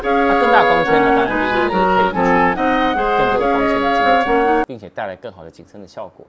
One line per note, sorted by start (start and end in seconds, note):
0.00 0.43 C#4
0.00 0.83 G#4
0.00 1.28 C#5
0.00 0.83 F5
0.43 0.85 B3
0.83 1.28 A#3
0.83 1.25 C#4
0.83 1.25 F#5
1.25 1.70 G#3
1.25 1.47 D#4
1.25 1.70 B4
1.25 1.67 G#5
1.51 1.71 F4
1.68 2.14 F#3
1.68 2.12 F#4
1.68 2.13 A#4
1.68 2.10 A#5
2.12 2.56 F3
2.12 2.53 C4
2.12 2.56 A4
2.12 2.54 G#5
2.53 2.95 C4
2.53 2.94 D#4
2.53 2.96 D#5
2.53 3.39 F#5
2.94 3.37 G#3
2.94 4.21 G#4
2.94 3.38 C5
3.38 4.01 C#4
3.38 4.64 C#5
3.38 3.58 F5
3.58 3.79 D#5
3.82 4.24 F5
4.03 4.24 C4
4.24 4.64 A#3
4.24 4.44 C#4
4.24 4.64 F#5
4.44 4.64 D#4